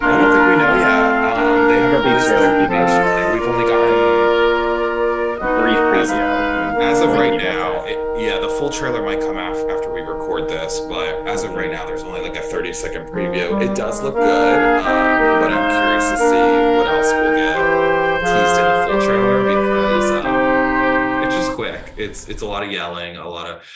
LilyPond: <<
  \new Staff \with { instrumentName = "flute" } { \time 4/4 \tempo 4 = 89 ais'4 f''2 g''4 | f''8 dis''8 d''2. | dis''4 f''2 g''4~ | g''1~ |
g''1~ | g''4 f''4 dis''4 f''4~ | f''4 g''2 f''4 | d''2 c''2 | }
  \new Staff \with { instrumentName = "oboe" } { \time 4/4 f'2 ais'2 | a'4 ais'2. | fis'4 b'4 ais'2~ | ais'1~ |
ais'1~ | ais'4. gis'8 g'4 c''4 | ais'2 c''2~ | c''4 b'4 g'2 | }
  \new Staff \with { instrumentName = "clarinet" } { \time 4/4 d'4 c'4 d'4 dis'8 d'8 | c'8 f'2.~ f'8 | dis'2 d'4 dis'4~ | dis'1~ |
dis'1~ | dis'4 d'4 dis'2 | d'4 dis'4 g'4 gis'4 | g'4. f'8 dis'2 | }
  \new Staff \with { instrumentName = "bassoon" } { \time 4/4 ais4 a4 ais4 dis4 | f4 ais2. | b8 ais8 gis4 ais4 dis4~ | dis1~ |
dis2.~ dis8 f8 | g8 gis8 ais4 c'8 ais8 gis4 | ais4 dis4 e4 f4 | g2 c2 | }
>>